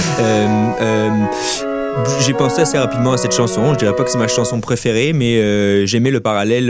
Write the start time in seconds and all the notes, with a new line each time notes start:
0.00 E4 F#4 B4 F#5
0.40 D#4
0.77 E4 G#5
1.17 D#4 F#4
1.54 C#4 G#4 C#5 E5
1.92 B3
2.30 A#3 C#4 F#5
2.69 G#3 E5
3.05 F#3 F#4 B4 D#5
3.46 A#4 E5
3.81 B3 B4 D#5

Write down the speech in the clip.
Euh, euh, j'ai pensé assez rapidement à cette chanson. Je dirais pas que c'est ma chanson préférée, mais euh, j'aimais le parallèle.